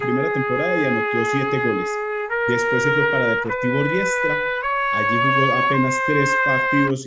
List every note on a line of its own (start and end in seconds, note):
0.00 2.29 G#4
2.29 3.45 A#4
3.48 4.62 B4
4.62 5.73 C#5
5.73 6.89 C5